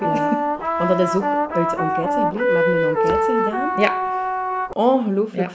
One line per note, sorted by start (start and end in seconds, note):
0.00 0.59 D4
0.61 1.20 E4
1.20 1.49 D4
1.50 1.76 E4
1.76 2.03 F#4
2.03 2.33 D4
2.38 2.94 B4
2.94 3.52 A4
3.52 4.70 F#4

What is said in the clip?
Ja, want dat is ook uit de enquête gebleken. We hebben een enquête gedaan. ja, Ongelooflijk Ja.